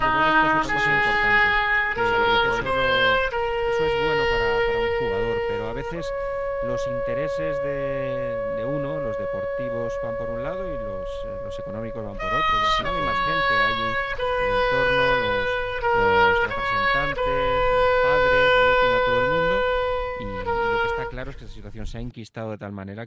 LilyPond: \new Staff \with { instrumentName = "oboe" } { \time 4/4 \tempo 4 = 91 dis'4 gis'2 ais'4 | c''4 ais'2.~ | ais'4 cis''2.~ | cis''1~ |
cis''2~ cis''8 dis''4 cis''8~ | cis''4. b'2~ b'8 | ais'4 cis''4 b'2~ | b'2. ais'4 | }